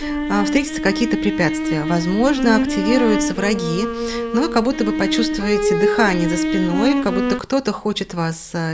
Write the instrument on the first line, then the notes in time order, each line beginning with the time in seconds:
viola
0.00 D4
0.66 D#4
2.34 C4
2.66 D4
3.35 A#3
4.72 D#4
5.39 G#4
6.06 D#4
6.70 C#4
7.07 B3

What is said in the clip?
а, встретятся какие-то препятствия. Возможно, активируются враги, но вы как будто бы почувствуете дыхание за спиной, как будто кто-то хочет вас, а,